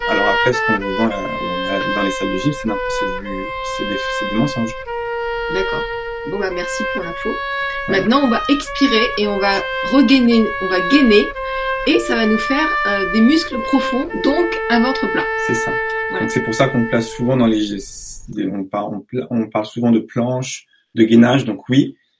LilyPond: \new Staff \with { instrumentName = "oboe" } { \time 4/4 \tempo 4 = 111 ais'4 a'8 b'8 c''2~ | c''4 b'4 c''2~ | c''4 ais'2. | c''4 cis''2 dis''4 |
cis''4 c''2 cis''4~ | cis''4 c''4 d''2~ | d''4 c''4 a'2~ | a'1 | }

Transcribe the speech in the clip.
Alors après, ce qu'on vous vend dans les salles de gym, c'est n'importe c'est c'est des, des mensonges. D'accord. Bon bah merci pour l'info. Maintenant, on va expirer et on va regainer, on va gainer et ça va nous faire euh, des muscles profonds, donc un ventre plat. C'est ça. Donc c'est pour ça qu'on place souvent dans les on parle, on, parle souvent de planches, de gainage, donc oui,